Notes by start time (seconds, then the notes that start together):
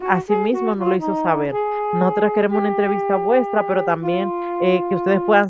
0.00 F#4
0.27 G#4
0.50 F#4
0.76 F4
0.97 D#4
1.50 G#4
2.47 G4
3.97 F4